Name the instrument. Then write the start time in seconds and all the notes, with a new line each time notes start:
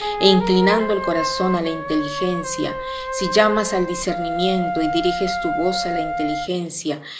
flute
0.00 G#4
0.39 A#4
0.79 C5
1.63 C#5
2.43 C5
4.07 F5